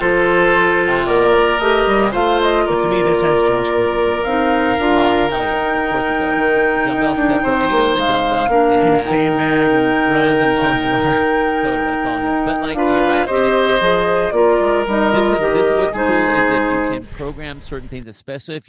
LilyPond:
<<
  \new Staff \with { instrumentName = "flute" } { \time 4/4 \tempo 4 = 113 c''2 d''4 dis''4 | f''8 dis''8 d''2. | f''2 g''2~ | g''2. f''4~ |
f''4 g''2.~ | g''1 | f''4 dis''2 d''4 | dis''2 c''2 | }
  \new Staff \with { instrumentName = "oboe" } { \time 4/4 a'2 ais'2 | c''4 ais'2.~ | ais'1~ | ais'2 c''2 |
ais'1~ | ais'1 | b'4 c''2 ais'4~ | ais'2 gis'2 | }
  \new Staff \with { instrumentName = "clarinet" } { \time 4/4 f'2. g'4 | f'1 | dis'4 f'4 dis'2~ | dis'1 |
d'4 dis'2.~ | dis'1 | f'4 g'4 gis'4 f'4 | dis'8 f'8 g'4 dis'2 | }
  \new Staff \with { instrumentName = "bassoon" } { \time 4/4 f2 ais4 a8 g8 | a4 ais2. | c'4 d'4 dis'2 | dis4 dis'8 d'8 c'8 ais8 gis4 |
ais4 dis2.~ | dis2. dis'4 | d'4 c'4 f4 ais8 gis8 | g4 dis4 gis2 | }
>>